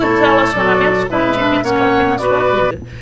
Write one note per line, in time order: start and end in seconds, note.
0.00 0.54 A3
0.00 0.53 E4
0.00 1.10 A4
0.00 0.51 C#5
0.51 1.08 F#3
0.51 1.09 F#4
0.51 1.06 D5
1.09 1.62 G#3
1.09 1.36 E4
1.09 1.63 B4
1.09 1.63 E5
1.38 1.64 D4
1.62 2.17 A#3
1.62 2.18 C#4
1.62 2.18 C#5
1.62 2.17 F#5
2.17 2.71 B3
2.17 2.71 F#4
2.17 2.71 B4
2.17 2.71 D5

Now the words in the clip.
os relacionamentos com indivíduos que ela tem na sua vida.